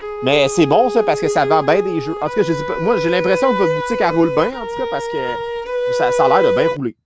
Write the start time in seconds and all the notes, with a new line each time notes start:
0.00 G#4
2.25 B4
4.52 A#4
5.66 B4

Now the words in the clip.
Mais c'est bon, ça, parce que ça vend bien des jeux. En tout cas, je dis pas, moi, j'ai l'impression que votre boutique, elle roule bien, en tout cas, parce que ça, ça a l'air de bien rouler.